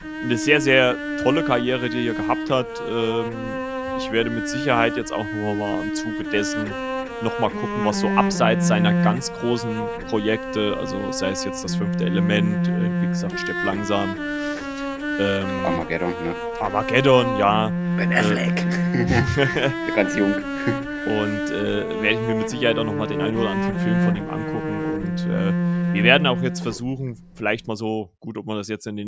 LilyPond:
\new Staff \with { instrumentName = "cello" } { \time 4/4 \tempo 4 = 72 dis'4 d'4 dis'4 ais4 | c'4 d'4 dis'4. d'8 | c'8 ais8 gis8 g8 f4 ais4 | c'2 f2 |
f'8 e'8 d'8 cis'8 d'8 c'8 ais4 | c'4 f2 f'8 e'8 | d'8 cis'8 d'4 a4 d4 | g8 f8 dis4 f2 | }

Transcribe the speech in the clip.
eine sehr, sehr tolle Karriere, die er gehabt hat. Ähm, ich werde mit Sicherheit jetzt auch noch mal im Zuge dessen nochmal gucken, was so abseits seiner ganz großen Projekte, also sei es jetzt das fünfte Element, äh, wie gesagt, stirbt langsam. Ähm, Armageddon, ne? Armageddon, ja. Ben äh, Affleck. Äh, ganz jung. und äh, werde ich mir mit Sicherheit auch nochmal den einen oder anderen Film von ihm angucken. Und äh, wir werden auch jetzt versuchen, vielleicht mal so, gut, ob wir das jetzt in den